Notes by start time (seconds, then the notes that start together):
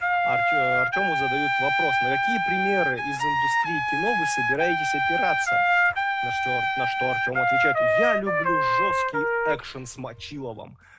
0.00 F5
0.91 G5
2.96 G#5
3.19 A#5
3.64 G#5
4.58 G5
5.46 F5
5.95 G5
7.33 F5
7.74 D#5
8.25 D5
8.44 C5
9.13 A#4